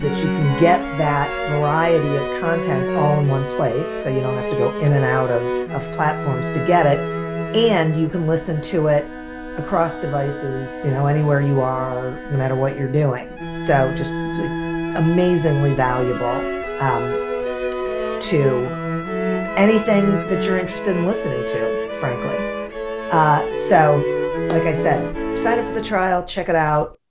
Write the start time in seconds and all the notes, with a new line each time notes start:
0.00 F#3 C#4 A#4 F#5
0.41 G#3 B4
0.81 A#3 C#5 F5
1.23 F#4
1.62 B3 D#5
2.02 B4
2.43 F#3 C#5
2.84 A#4
3.22 B3 B4 D#5
3.66 A3
4.05 G#3 G#4
4.88 B3 A4
5.26 F#4
5.66 E3 G#4 E5
8.09 B3 D#4 F#5
13.36 E3 E4 G#5
14.97 E4
15.80 C#4 C#5 E5
16.22 F#4
16.62 B3 G#4 B4
17.44 F#4 D#5
17.86 A3
18.23 G#3 E4 E5
18.67 E3
19.04 F#3 A4
19.46 G#3 B4
19.85 E3 G#4
20.26 F#3 A4
20.69 G#3 B4
21.08 A3 A4 C#5
21.86 G#3 B4 D5
22.70 A3 A4 C#5
23.49 D3 F#4 B4
24.32 E3 E4 G#4
24.75 D4
25.12 A2 C#4 E4 A4